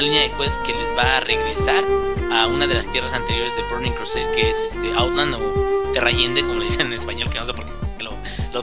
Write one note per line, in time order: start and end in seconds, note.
0.00 0.29 A4
0.29 1.24 A#4
1.27 1.54 A4
1.54 2.17 G4
2.20 2.83 F4
2.85 4.07 A#4
4.07 4.71 A4
4.74 5.37 F4
5.37 5.97 G4
5.97 7.24 F4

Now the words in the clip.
línea de quest que les va a regresar a una de las tierras anteriores de Burning Crusade, que es este Outland o Terrayende, como le dicen en español, que no sé por qué lo,